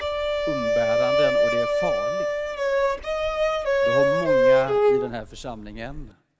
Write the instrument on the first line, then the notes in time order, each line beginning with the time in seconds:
violin
0.00 D5
2.56 C#5
3.03 D#5
3.65 C#5
4.25 C5
4.66 G#4